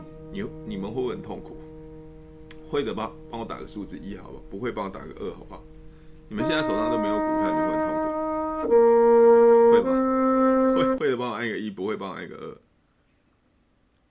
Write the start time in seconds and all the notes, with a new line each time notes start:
0.00 D#3
6.37 D#4
8.68 A#3
9.82 C4